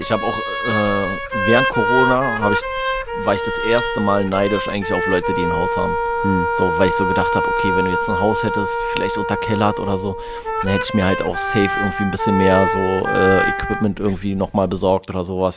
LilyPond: \new Staff \with { instrumentName = "oboe" } { \time 4/4 \tempo 4 = 138 cis''2. c''4 | ais'4 gis'8 ais'8 c''4 ais'4~ | ais'2 c''4 a'4 | ais'1~ |
ais'1~ | ais'1 | a'8 b'8 c''4 g'2 | a'2 g'2 | }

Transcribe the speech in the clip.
Ich habe auch äh, während Corona habe ich war ich das erste Mal neidisch eigentlich auf Leute, die ein Haus haben. Hm. So, weil ich so gedacht habe, okay, wenn du jetzt ein Haus hättest, vielleicht unterkellert oder so, dann hätte ich mir halt auch safe irgendwie ein bisschen mehr so äh, Equipment irgendwie nochmal besorgt oder sowas.